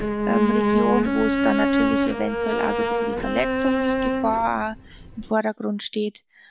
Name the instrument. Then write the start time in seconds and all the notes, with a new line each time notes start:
cello
0.00 G#3
1.04 C#4
2.10 A#3
3.22 C4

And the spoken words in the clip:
ähm, Region, wo es dann natürlich eventuell auch so ein bisschen die Verletzungsgefahr im Vordergrund steht.